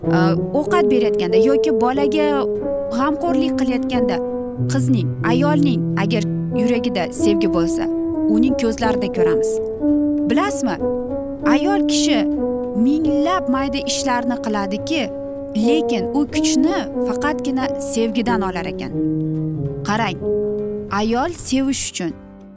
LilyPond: \new Staff \with { instrumentName = "tuba" } { \time 4/4 \tempo 4 = 92 e8 fis8 gis4 a4 gis4 | cis'4 c'4 b4 b,4 | e2 b4 e'4~ | e'8 dis'8 cis'8 b8 a4 d'4 |
cis'8 b8 cis'8 d'4. b4 | cis'1 | ais4 dis'8 cis'8 b4 cis'4 | fis4 dis4 cis4 gis4 | }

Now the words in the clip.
e, ovqat berayotganda yoki bolaga g'amxo'rlik qilayotganda qizning ayolning agar yuragida sevgi bo'lsa uning ko'zlarida ko'ramiz. Bilasizmi? Ayol kishi minglab mayda ishlarni qiladiki lekin u kuchni faqatgina sevgidan olar ekan. Qarang ayol sevish uchun